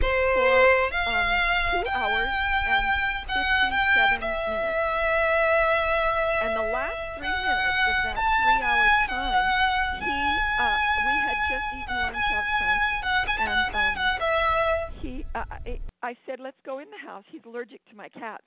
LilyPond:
\new Staff \with { instrumentName = "violin" } { \time 4/4 \tempo 4 = 129 c''2 f''2 | g''2. fis''4 | g''4 e''2.~ | e''2.~ e''8 fis''8~ |
fis''4. a''4 gis''4 fis''8~ | fis''4. gis''2~ gis''8~ | gis''4. fis''8 gis''2 | fis''8 gis''16 a''16 fis''8 gis''8 fis''8 e''4. | }